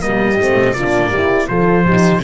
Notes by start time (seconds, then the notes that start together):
0.00 G3 A#3 G4 D#5
0.40 A3 C4
0.73 A#3 D4 F4 D5
1.09 E4 G4
1.48 F3 F4 A4 C5
1.84 D#4 G4